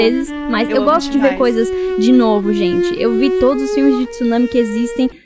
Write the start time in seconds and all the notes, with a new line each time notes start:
0.00 E4
0.27 D4
0.84 C#4
1.36 F#4
2.43 F4
2.96 F#4
3.49 G#4
4.03 A#4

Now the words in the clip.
vezes, mas Eu eu, gosto de ver demais. coisas de novo, gente. Eu vi todos os filmes de tsunami que existem